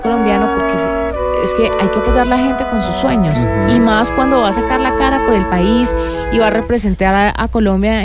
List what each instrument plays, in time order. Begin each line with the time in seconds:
0.00 bassoon A#3, clarinet C#4, oboe C#5, flute F#5
0.57 flute E5
1.11 bassoon B3, clarinet F#4, oboe B4, flute D5
1.66 bassoon A3
2.22 bassoon G#3, clarinet B3, flute E5
2.81 bassoon F#3
3.32 bassoon E3, clarinet E4, oboe A4
3.90 oboe G#4, flute D5
4.46 bassoon A3, oboe A4, flute C#5
5.55 bassoon E3, flute B4
6.12 oboe G#4